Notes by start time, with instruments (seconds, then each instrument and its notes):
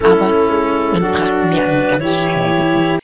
0.00 tuba A3, cello C#4, saxophone E4, clarinet A4
0.49 tuba G#3
0.99 tuba F#3, cello D4, saxophone F#4
1.52 clarinet B4
1.99 tuba E3, cello E4, saxophone G4, clarinet C#5